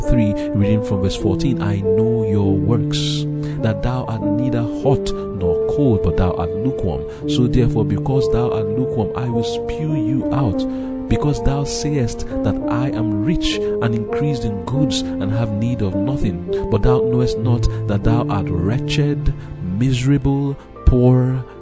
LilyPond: \new Staff \with { instrumentName = "tuba" } { \time 4/4 \tempo 4 = 100 d'4 b4 e4 a4 | d2 cis'4 d'4 | g4 a2. | d4. a2 ais8~ |
ais8 dis'8 d'8 c'4 ais4.~ | ais8 c'8 d'8 dis'4 gis4 ais8~ | ais8 c'4 cis'4 d'8 f8 g8 | a4 a,4 d2 | }